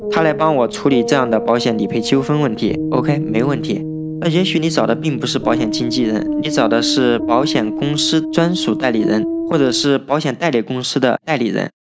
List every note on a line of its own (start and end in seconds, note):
0.00 0.88 G#3
0.88 2.67 A#3
2.68 5.36 D#3
5.41 6.25 D#4
6.25 7.15 D4
7.18 8.97 D#4
8.97 9.84 E4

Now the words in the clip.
他来帮我处理这样的保险理赔纠纷问题，OK，没问题。那也许你找的并不是保险经纪人，你找的是保险公司专属代理人，或者是保险代理公司的代理人。